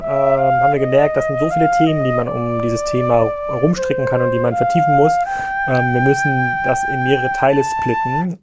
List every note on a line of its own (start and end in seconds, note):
0.00 0.36 E5
0.36 0.74 F5
0.75 1.50 D#5
1.50 1.86 F5
1.86 2.23 D#5
2.24 3.74 D5
3.75 4.50 C5
4.50 5.25 F5
5.25 7.48 G5
7.48 8.23 A5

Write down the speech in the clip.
äh, haben wir gemerkt, das sind so viele Themen, die man um dieses Thema rumstricken kann und die man vertiefen muss. Ähm, wir müssen das in mehrere Teile splitten.